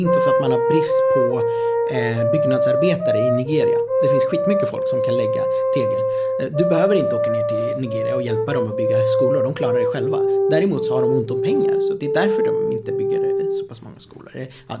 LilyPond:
\new Staff \with { instrumentName = "horn" } { \time 4/4 \tempo 4 = 140 c''4 ais'4 c''4 ais'4~ | ais'8 a'8 d''2 dis''4 | ais'4 c''4 d''4 c''4~ | c''2.~ c''16 d''8.~ |
d''2~ d''16 cis''4 a'8 b'16~ | b'16 c''2 b'4 g'8.~ | g'4 a'4~ a'16 g'4.~ g'16 | a'2 g'2 | }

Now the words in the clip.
inte så att man har brist på eh, byggnadsarbetare i Nigeria. Det finns skitmycket folk som kan lägga tegel. Eh, du behöver inte åka ner till Nigeria och hjälpa dem att bygga skolor, de klarar det själva. Däremot så har de ont om pengar, så det är därför de inte bygger eh, så pass många skolor. Eh, ja,